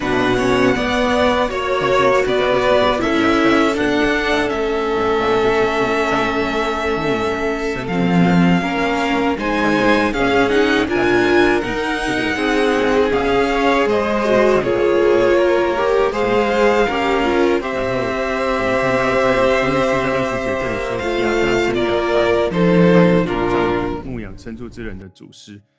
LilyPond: <<
  \new Staff \with { instrumentName = "violin" } { \time 4/4 \tempo 4 = 80 fis''2 cis''4 d''4 | e''4 fis''4 e''2~ | e''2~ e''8 f''4.~ | f''8 gis''4 f''8 fis''8 gis''4 fis''8~ |
fis''4. f''4 dis''4 cis''8~ | cis''4. f''2 e''8~ | e''1 | f''4 d''4 c''4 ais'4 | }
  \new Staff \with { instrumentName = "violin" } { \time 4/4 b'8 cis''8 d''4 cis''4 b'4 | a'1~ | a'2.~ a'8 ais'8~ | ais'8 c''4 gis'4 ais'4.~ |
ais'8 gis'4. cis''8 c''4 gis'8~ | gis'8 ais'4 c''4 ais'4 c''8~ | c''1~ | c''4 ais'4 a'4 f'4 | }
  \new Staff \with { instrumentName = "viola" } { \time 4/4 d'8 cis'8 b4 fis'2 | e'4 d'4 cis'2~ | cis'2~ cis'8 c'4 cis'8~ | cis'8 dis'4 cis'8 dis'8 f'4 dis'8~ |
dis'4. gis'4. fis'8 f'8~ | f'4 g'8 gis'4 g'8 f'8 g'8~ | g'1 | f'2 dis'4 d'4 | }
  \new Staff \with { instrumentName = "cello" } { \time 4/4 b,4 b4 ais4 b4 | cis'4 d'4 a2~ | a2~ a8 f4 ais8~ | ais8 gis4 cis'4 d'4 dis'8~ |
dis'8 c'4 cis'4 gis4 ais8~ | ais4. gis4 cis'4 c'8~ | c'2.~ c'8 ais8 | a4 ais4 f4 ais,4 | }
>>